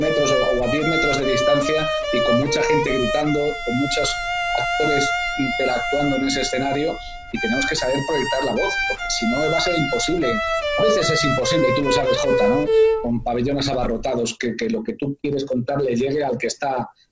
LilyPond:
\new Staff \with { instrumentName = "violin" } { \time 4/4 \tempo 4 = 147 d''4. dis''8 f''4 d''4 | dis''4 d''4 ais'4 dis''4 | f''1~ | f''1~ |
f''2 g''4 ais''4~ | ais''4 g''4 f''2~ | f''4 e''4 d''4 e''4 | c''4 b'8 c''16 d''16 b'4 a'4 | }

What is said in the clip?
metros, o, a diez metros de distancia, y con mucha gente gritando, con muchos actores interactuando en ese escenario, y tenemos que saber proyectar la voz, porque si no va a ser imposible. A veces es imposible, tú lo sabes, Jota, ¿no? Con pabellones abarrotados, que, que lo que tú quieres contar le llegue al que está